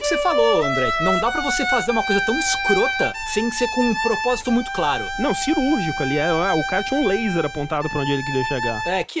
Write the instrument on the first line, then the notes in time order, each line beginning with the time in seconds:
violin
0.00 D5
0.61 E5
1.25 F#5
1.87 G5
3.13 A5
4.44 G5
7.81 A5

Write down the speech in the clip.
que você falou, André. Não dá pra você fazer uma coisa tão escrota sem ser com um propósito muito claro. Não, cirúrgico ali. É, ah, o cara tinha um laser apontado pra onde ele queria chegar. É, que